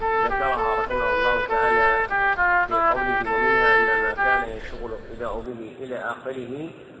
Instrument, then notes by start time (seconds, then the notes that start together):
oboe
0.00 A4
0.29 G4
0.56 A4
0.89 B4
1.49 A4
2.09 G4
2.36 F4
2.70 E4
2.94 G4
3.24 A4
4.16 G4